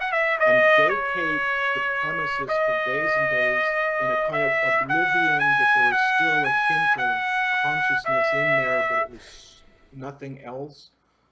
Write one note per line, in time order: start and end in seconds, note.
0.00 0.12 F#5
0.12 0.38 E5
0.39 0.89 D#5
0.89 2.47 C#5
2.48 4.32 D#5
4.32 4.85 E5
4.88 5.39 F#5
5.39 5.92 G#5
5.92 6.44 F#5
6.44 6.96 G#5
6.98 8.03 F#5
8.04 9.10 E5